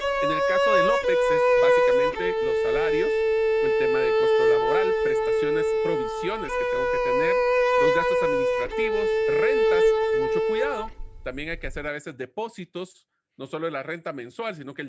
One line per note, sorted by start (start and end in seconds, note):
0.00 1.03 C#5
1.03 2.12 B4
2.15 6.48 A4
6.48 8.66 B4
8.70 10.88 A4